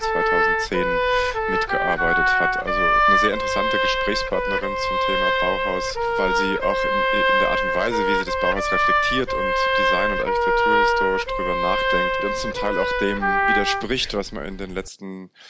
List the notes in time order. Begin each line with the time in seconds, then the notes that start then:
0.00 A4
0.72 B4
1.34 A4
1.68 G4
1.96 F#4
2.66 D5
3.31 C5
4.32 B4
4.61 C5
5.95 A#4
6.60 C5
7.90 A#4
8.26 C5
8.55 D5
9.27 C5
10.25 A#4
11.26 C5
12.54 B4
13.20 G4